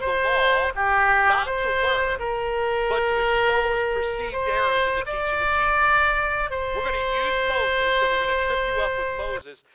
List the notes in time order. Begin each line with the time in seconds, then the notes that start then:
0.00 C5
0.75 G4
1.46 C5
2.19 A#4
4.32 C5
5.06 D5
6.50 C5